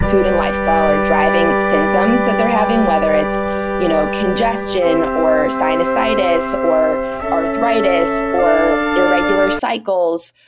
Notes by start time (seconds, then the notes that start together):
0.00 G3 G4 B4 D5
4.80 C4 C5 E5
7.19 C#4 A4 E5
8.38 D4 D5 F5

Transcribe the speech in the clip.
food and lifestyle are driving symptoms that they're having, whether it's you know, congestion or sinusitis or arthritis or irregular cycles